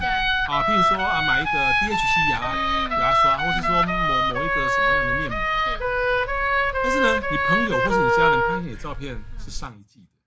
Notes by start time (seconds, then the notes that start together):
0.00 F#5
0.51 E5
0.98 F#5
1.45 G#5
1.90 A5
2.41 D#5
2.89 E5
3.37 F#5
3.62 E5
3.87 D#5
4.34 C#5
5.29 D#5
5.80 B4
6.27 C#5
6.73 C5
7.21 C#5
7.70 C5
7.89 A#4